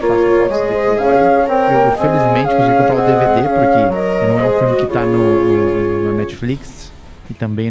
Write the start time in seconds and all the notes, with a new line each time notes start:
0.00 A#3 F4 A#4 C#5
0.27 C#5
0.48 G#3 G#4 D#5
0.72 C5
0.98 C#4 C#5 F5
1.46 C4 A#4 G5
1.72 A#3
1.93 C4 G#4 D#5 G#5
2.44 C#4 C#5 F5
2.94 C4 D#5 F#5
3.43 C#4 C#5 F5
3.88 F#3 A#4 D#5
4.37 G#3 G#4 C5
4.66 F#4
4.85 C#3 F4 G#4 C#5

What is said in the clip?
faço votos de que olhe eu, eu, felizmente consegui comprar o DVD, porque não é um filme que está no, no, na Netflix e também